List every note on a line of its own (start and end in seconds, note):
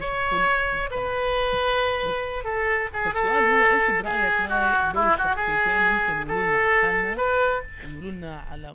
0.00 0.90 C#5
0.90 2.44 B4
2.44 2.89 A4
2.93 3.14 G#4
3.14 4.03 A4
4.04 4.49 G#4
4.49 4.93 F#4
4.94 5.17 E4
5.17 5.35 F#4
5.35 6.25 G#4
6.27 7.17 A4
7.17 7.61 B4